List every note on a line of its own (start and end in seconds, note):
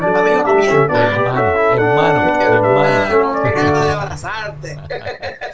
0.00 0.45 F#3
0.00 0.66 D4
0.00 0.45 A4
0.00 0.44 D5
0.45 0.66 G3
0.45 0.89 G4
0.45 0.88 E5
0.68 0.88 A3
0.68 0.88 C#4
0.88 1.32 B3
0.88 1.10 D4
0.88 1.09 F#4
0.88 1.32 D5
1.09 1.33 G4
1.09 1.31 B4
1.33 1.78 C#4
1.33 1.55 F#4
1.33 2.22 A4
1.33 1.77 E5
1.55 1.77 E4
1.77 1.97 D4
1.77 3.09 D4
1.77 2.62 F#5
1.97 2.19 C#4
2.22 2.42 B3
2.22 3.10 B4
2.42 2.64 A3
2.62 3.08 G3
2.62 3.28 E5
3.09 3.53 A3
3.09 3.53 C#4
3.09 3.99 A4
3.33 3.99 D5
3.54 3.98 D3
3.54 3.97 F#4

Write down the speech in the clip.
amigo no mi hermano. hermano, hermano, mi hermano. Hermano, qué ganas de abrazarte.